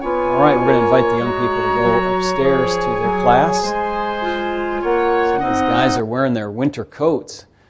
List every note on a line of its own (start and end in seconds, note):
0.00 0.62 B3
0.00 1.21 F4
0.00 3.60 C#5
0.00 1.20 G#5
0.64 1.20 A#3
1.20 1.79 G#3
1.20 2.40 F#4
1.20 2.43 A#5
1.83 2.39 F#3
2.39 2.99 F3
2.39 4.20 G#4
2.39 4.83 G#5
3.02 3.62 F#3
3.62 4.82 G#3
3.62 4.81 C5
4.21 5.40 F4
4.81 5.41 A#3
4.81 5.39 C#5
4.81 6.00 F#5
5.39 6.00 C4
5.39 6.00 D#4
5.39 5.99 D#5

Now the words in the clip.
All right, we're going to invite the young people to go upstairs to their class. Some of these guys are wearing their winter coats.